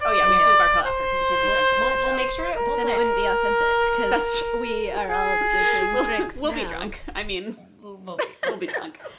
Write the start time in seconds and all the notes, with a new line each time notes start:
0.00 D5
0.84 C5
2.55 A#4
5.07 G#4